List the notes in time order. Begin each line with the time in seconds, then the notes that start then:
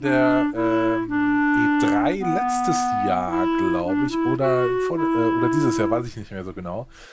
0.00 D4
0.53 E4
1.07 D4
2.17 B3
3.27 E4
3.83 D4
4.09 E4
4.39 F#4
4.93 E4